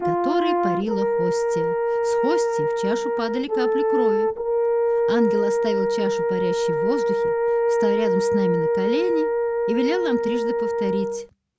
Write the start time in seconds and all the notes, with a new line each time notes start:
0.00 F4
0.87 A#4
3.48 A4
4.36 A#4